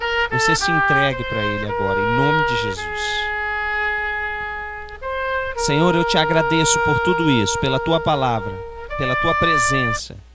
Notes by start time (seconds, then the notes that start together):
0.00 A#4
0.30 A4
0.59 G4
1.11 C5
1.67 A#4
2.76 G#4
5.01 C5
5.55 A#4
8.89 D5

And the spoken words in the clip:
você se entregue para Ele agora, em nome de Jesus. Senhor, eu te agradeço por tudo isso, pela tua palavra, pela tua presença,